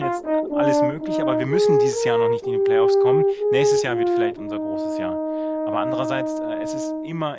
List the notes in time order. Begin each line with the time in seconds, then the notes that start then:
0.00 F4
0.24 D#4
0.50 D4
0.98 D#4
1.47 G#4
1.92 A#4
2.42 G4
3.37 G#4
3.87 F4
4.36 D#4